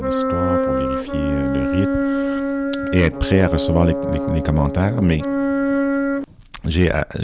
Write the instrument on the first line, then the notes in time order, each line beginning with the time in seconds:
bassoon
0.00 C4
1.06 C#4
3.10 C#3
5.17 C#4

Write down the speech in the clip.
l'histoire, pour vérifier euh, le rythme et être prêt à recevoir les, commentaires. Mais à,